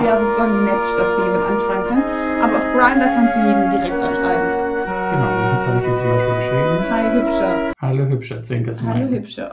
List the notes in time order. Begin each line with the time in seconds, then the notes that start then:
0.00 A#3 F4 A#4 D5
1.93 C4 D#4 G#4 D#5
2.91 C#4 F5
3.87 A#3 F#4 F#5
4.84 F#3 F#4 A#4
5.81 B3 B4 D#5
6.78 C#4 E4 E5
7.25 A#4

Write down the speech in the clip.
du ja sozusagen ein Match, dass du jemanden anschreiben kannst. Aber auf Grinder kannst du jeden direkt anschreiben. Genau, und jetzt habe ich hier zum Beispiel geschrieben. Hi Hübscher. Hallo Hübscher, Zinkers Hallo Hübscher.